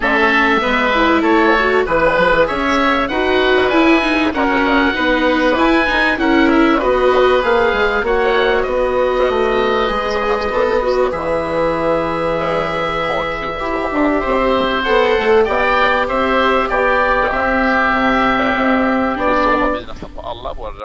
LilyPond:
<<
  \new Staff \with { instrumentName = "oboe" } { \time 4/4 \tempo 4 = 97 e''2 cis''4 b'4 | e''4 fis''4 gis''4 fis''4~ | fis''4 gis''4 fis''8 e''8 dis''4 | f''4 fis''4 dis''2~ |
dis''2 e''2~ | e''1 | fis''4 g''4 e''4 d''4 | e''2. d''4 | }
  \new Staff \with { instrumentName = "oboe" } { \time 4/4 a'4 b'4 a'4 b'4 | cis''4 b'2 ais'4 | b'2 ais'4 b'4~ | b'4 cis''4 b'2~ |
b'1~ | b'2. c''4~ | c''4 d''4 c''4 g'4~ | g'1 | }
  \new Staff \with { instrumentName = "viola" } { \time 4/4 cis'4 b8 e'4 fis'8 gis'4~ | gis'4 fis'4 e'8 dis'8 cis'4 | dis'4 e'8 dis'8 e'4 fis'4 | gis'4 fis'2. |
gis'4 a'8 fis'8 gis'2~ | gis'2 g'2 | a'4 g'2. | c'2. d'4 | }
  \new Staff \with { instrumentName = "bassoon" } { \time 4/4 a4 gis4 a4 e8 f16 e16 | cis'4 dis'4 e'4 fis'4 | b4 e'8 dis'8 cis'4 b4 | ais8 gis8 ais4 b4 a4 |
gis4 b4 e2~ | e2 e'8 d'8 c'4 | b8 a8 b4 c'4 b4 | c'4 c4 c'4 b4 | }
>>